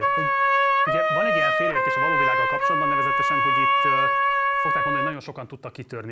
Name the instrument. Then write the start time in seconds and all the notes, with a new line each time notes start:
trumpet
0.00 C#5
0.86 D#5
1.74 C5
2.59 C#5